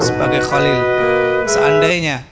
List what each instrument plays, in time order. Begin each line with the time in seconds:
0.00 double bass B2, horn D#4, trumpet F#4, clarinet B4
0.49 double bass B3, horn F#4, trumpet B4, clarinet D#5
0.98 double bass A#3
1.44 double bass G#3, horn G#4, clarinet E5